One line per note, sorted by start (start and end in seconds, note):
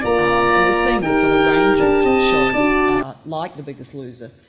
0.00 1.02 A#3
0.00 1.03 F4
0.00 1.00 D5
0.00 1.01 A#5
1.01 1.77 D#4
1.01 2.54 G4
1.01 2.04 A#4
1.01 1.76 G5
1.79 2.03 D4
1.79 3.03 A5
2.03 2.53 C4
2.03 2.53 D#5
2.53 3.03 D4
2.53 3.03 F#4
2.53 3.03 D5